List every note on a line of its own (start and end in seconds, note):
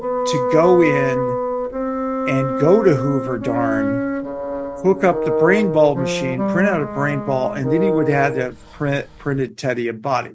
0.00 1.69 B3
1.71 3.39 C4
3.39 4.23 C#4
4.23 5.07 C#3
5.09 5.93 D#3
5.93 6.36 F3
6.36 6.76 G3
6.76 7.61 G#3
7.62 8.47 D#3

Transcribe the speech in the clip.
to go in and go to Hoover Dam, hook up the brain ball machine, print out a brain ball, and then he would have to have print, printed Teddy a body.